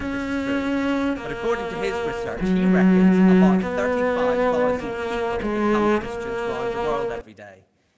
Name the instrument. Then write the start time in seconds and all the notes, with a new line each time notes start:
cello
0.00 C#4
1.17 A#3
2.40 F#3
3.62 B3
4.79 A#3
5.42 G#3
6.01 A#3